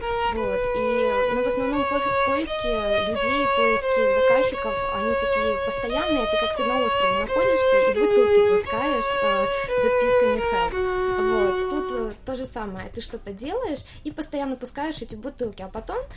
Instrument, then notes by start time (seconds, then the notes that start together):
violin
0.00 A#4
0.36 B4
1.73 C#5
2.46 D#5
3.14 C#5
3.81 C5
4.53 C#5
5.89 D#5
6.56 C#5
7.28 C5
7.94 G#4
8.65 C#5
9.68 B4
10.36 A#4
10.71 F#4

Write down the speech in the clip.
Вот. И, ну, в основном по- поиски людей, поиски заказчиков, они такие постоянные. Это как ты на острове находишься и бутылки пускаешь э, записками help. Вот. Тут э, то же самое. Ты что-то делаешь и постоянно пускаешь эти бутылки, а потом